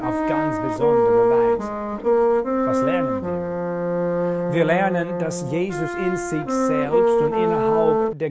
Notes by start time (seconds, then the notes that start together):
0.00 D#4
0.79 A#3
1.57 G#3
2.03 A#3
2.43 C4
3.21 F3
5.68 F4
6.45 C4
6.90 A#3
7.29 A3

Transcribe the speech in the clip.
auf ganz besondere Weise. Was lernen wir? Wir lernen, dass Jesus in sich selbst und innerhalb der